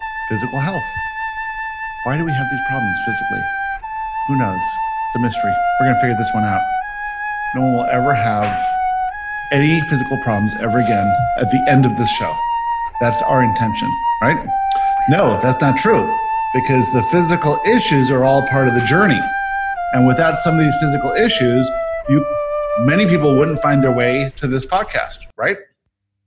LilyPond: \new Staff \with { instrumentName = "flute" } { \time 4/4 \tempo 4 = 79 a''2. g''4~ | g''4 a''2 f''4 | fis''4 gis''4 f''4 fis''4 | gis''2 f''4 fis''8 gis''8 |
ais''4 a''4 ais''4 g''4 | a''1 | g''2 f''2 | e''4 d''2 e''4 | }